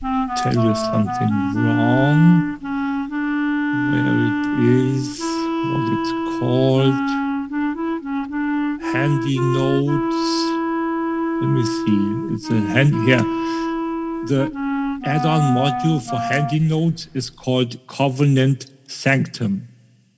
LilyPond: \new Staff \with { instrumentName = "clarinet" } { \time 4/4 \tempo 4 = 116 c'8 b8 a4 b8 cis'8 d'4~ | d'4 cis'4 d'2~ | d'2 e'2~ | e'4 cis'4. d'8 e'8 cis'8 |
d'4 e'4 f'4 e'4~ | e'1 | dis'4 e'2~ e'8. dis'16 | cis'4 b2 ais4 | }